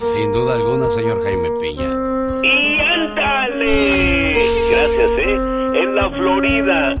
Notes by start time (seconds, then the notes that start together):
0.00 A#3
1.75 C4
2.62 G#3
3.47 C#4
4.33 A#3
5.22 C4
6.09 C#4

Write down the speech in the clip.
Sin duda alguna, señor Jaime Piña. ¡Y ándale! Gracias, ¿eh? En la Florida,